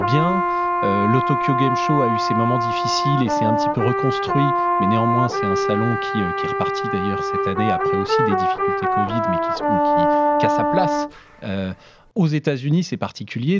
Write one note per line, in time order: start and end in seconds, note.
0.00 3.26 F4
3.26 3.76 D4
3.79 4.28 G4
4.28 5.29 F4
5.32 7.55 G4
7.55 7.79 F#4
7.79 8.04 G4
8.08 8.31 A4
8.31 8.56 F#4
8.58 8.82 G4
8.82 9.07 F#4
9.08 9.58 E4
9.59 11.10 D4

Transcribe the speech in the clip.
bien. Euh, le Tokyo Game Show a eu ses moments difficiles et s'est un petit peu reconstruit, mais néanmoins, c'est un salon qui, euh, qui est reparti d'ailleurs cette année après aussi des difficultés Covid, mais qui, qui, qui a sa place. Euh, aux États-Unis, c'est particulier.